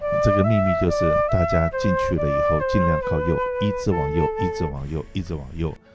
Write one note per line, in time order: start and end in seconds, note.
0.00 0.43 D5
0.43 0.87 E5
0.88 1.28 D5
1.28 1.71 E5
1.72 2.15 C5
2.16 2.59 D5
2.59 3.01 C5
3.01 3.87 B4
3.90 4.76 A4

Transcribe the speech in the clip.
这个秘密就是大家进去了以后，尽量靠右，一直往右，一直往右，一直往右，